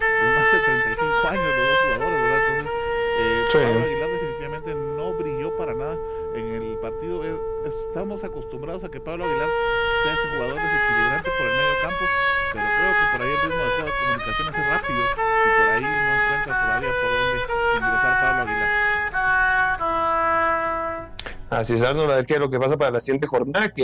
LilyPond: \new Staff \with { instrumentName = "oboe" } { \time 4/4 \tempo 4 = 91 a'4. ais'8 c''4 a'4 | ais'2. a'4~ | a'1~ | a'2 ais'2 |
gis'4 c''4 cis''4 gis'4 | cis''8 b'8 cis''8 dis''8 gis'8 cis''8 a'4 | gis'4 fis'8 b'4 ais'8 fis'4 | gis'4 fis'4 e'2 | }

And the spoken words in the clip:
de más de 35 años los dos jugadores, ¿verdad? Entonces, eh, Pablo Aguilar definitivamente no brilló para nada en el partido. Eh, estamos acostumbrados a que Pablo Aguilar sea ese jugador desequilibrante por el medio campo, pero creo que por ahí el ritmo de juego de comunicaciones es rápido y por ahí no encuentra todavía por dónde ingresar Pablo Aguilar. Así es, Arnold, a ver qué es lo que pasa para la siguiente jornada, que